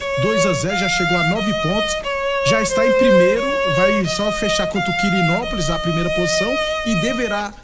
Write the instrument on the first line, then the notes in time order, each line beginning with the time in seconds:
violin
0.00 C#5
0.68 F5
1.35 D#5
2.03 C#5
2.69 C5
3.36 C#5
4.04 D#5
4.75 F5
5.42 D#5